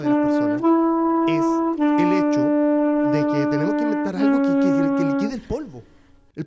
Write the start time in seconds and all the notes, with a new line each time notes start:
0.00 D4
0.59 E4
1.75 D4
4.13 C#4